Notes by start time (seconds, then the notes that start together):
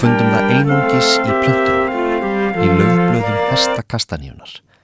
0.00 G3 D4 A#4 G5
0.62 A3 C4 A4 F5
1.26 A#3 G4 E5
1.88 A3 F4 F5
2.20 G3 G4
2.53 F3 F4 A4
3.16 A#3 A#4 D5
3.47 C4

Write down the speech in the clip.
fundum það einungis í plöntunum, í löfblöðum hestakastaníunar